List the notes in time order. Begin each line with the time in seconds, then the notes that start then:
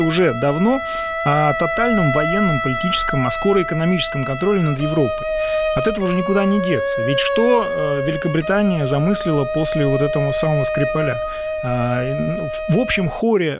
0.00 E5
4.79 D#5
6.00 C#5
8.41 D#5